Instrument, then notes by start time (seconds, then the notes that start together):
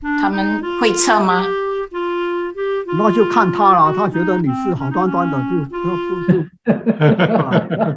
clarinet
0.02 D4
0.31 D#4
0.61 F4
1.25 G4
1.91 F4
2.54 G4
2.85 F4
3.81 F#4
4.10 D#4
4.43 C4
4.76 C#4
4.89 D#4
5.04 C#4
5.70 F4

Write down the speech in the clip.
他们会测吗？那就看他了，他觉得你是好端端的，就他不就